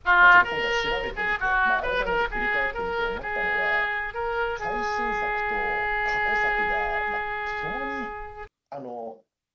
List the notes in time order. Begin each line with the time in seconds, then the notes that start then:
0.05 F4
0.44 A#4
1.16 G#4
1.39 F#4
1.82 B4
2.05 A#4
2.30 G#4
2.74 A#4
3.22 G#4
4.13 A#4
4.59 G#4